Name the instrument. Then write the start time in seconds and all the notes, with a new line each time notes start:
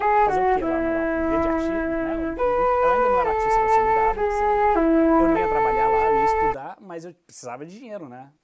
flute
0.00 G#4
0.28 F#4
0.60 E4
2.37 B4
3.24 A4
4.16 G#4
4.75 E4
5.35 A4